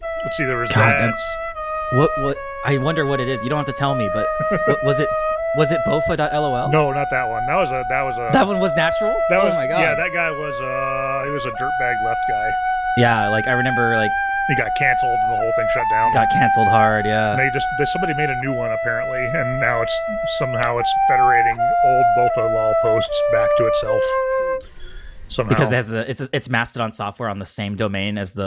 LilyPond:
\new Staff \with { instrumentName = "flute" } { \time 4/4 \tempo 4 = 78 e''2 dis''4 cis''4~ | cis''4 dis''2 e''4 | fis''2. e''4~ | e''4 cis''2 fis''4~ |
fis''4 g''2 fis''4 | e''8 a''8 g''4 fis''2 | e''2. g''4 | f''4 e''4 d''4 c''4 | }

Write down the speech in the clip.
let's see, there was God, that. What what I wonder what it is. You don't have to tell me, but was it was it bofa.lol? No, not that one. That was a that was a That one was natural? that oh was my god. Yeah, that guy was uh he was a dirtbag left guy. Yeah, like I remember like He got canceled and the whole thing shut down. got canceled hard, yeah. And they just they, somebody made a new one apparently, and now it's somehow it's federating old Bofa lol posts back to itself. Somehow because it has a, it's it's Mastodon software on the same domain as the